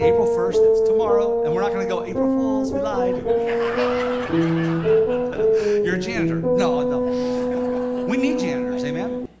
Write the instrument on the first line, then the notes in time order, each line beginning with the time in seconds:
tuba
0.00 A#3
0.51 A3
1.06 A#3
2.15 C4
2.71 C#4
2.92 B3
3.24 A#3
3.74 B3
4.29 E3
4.83 A3
5.06 B3
5.36 A3
5.59 G#3
5.89 F#3
6.15 E3
6.42 B3